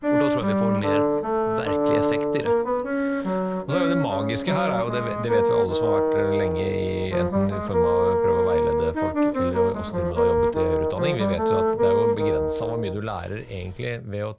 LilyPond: \new Staff \with { instrumentName = "bassoon" } { \time 4/4 \tempo 4 = 148 d'4 g4 d4 a4 | d2 ais8 b8 cis'4 | fis4 cis'4 cis4 fis4 | gis4 ais4 dis2~ |
dis4. f8 g8 gis8 ais4~ | ais2 dis'8 d'8 c'8 ais8 | gis8 f8 ais4 dis4 f8 g8 | a4 ais4 dis2 | }